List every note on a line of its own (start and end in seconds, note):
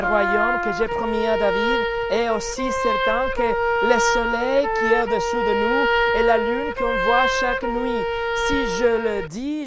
0.00 0.85 F4
0.87 2.56 A#4
2.56 3.36 C5
3.36 4.62 A#4
4.62 5.04 A4
5.06 6.75 A#4
6.76 7.61 C5
7.61 9.28 A#4